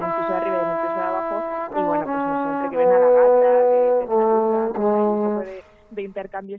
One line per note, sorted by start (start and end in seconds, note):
0.00 1.70 E4
1.71 2.04 D4
2.04 2.71 C#4
2.71 4.06 B3
4.06 4.74 A3
4.76 5.44 G#3